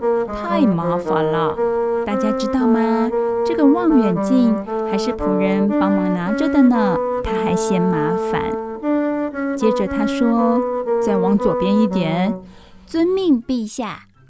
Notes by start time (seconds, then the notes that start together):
0.00 A#3
0.27 G#3
0.48 G3
0.80 F3
1.03 D#3
1.55 A#3
2.09 C4
2.58 A3
3.09 A#3
3.88 A3
4.14 G3
4.65 A3
5.17 D3
5.67 D4
6.24 C#4
6.71 B3
7.24 A3
8.81 D4
9.32 C#4
9.60 B3
9.84 C#4
10.35 B3
10.84 A#3
11.37 B3
11.89 F#3